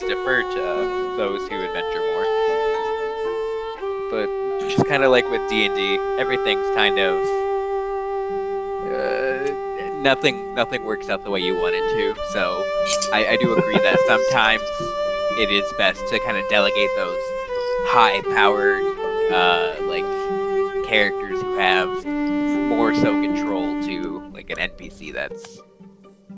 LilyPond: \new Staff \with { instrumentName = "violin" } { \time 4/4 \tempo 4 = 79 fis'2 a'2~ | a'4 g'2.~ | g'1~ | g'2. a'4 |
d''4. c''4. d''4~ | d''4 c''2 b'4 | g'4 a'4 g'2 | fis'4 d'2. | }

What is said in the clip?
defer to uh, those who adventure more. But just kind of like with D and D, everything's kind of uh, nothing. Nothing works out the way you want it to. So I, I do agree that sometimes it is best to kind of delegate those high-powered, uh, like characters who have more so control to like an NPC that's